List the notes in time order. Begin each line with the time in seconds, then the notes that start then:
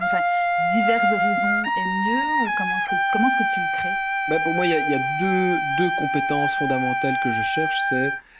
0.00 F5
1.64 A#5
2.46 G#5
2.87 G5